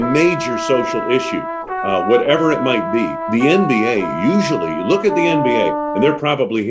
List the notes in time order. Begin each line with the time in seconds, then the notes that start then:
0.00 E4
1.68 F#4
2.27 E4
3.39 F#4
3.99 E4
5.07 D4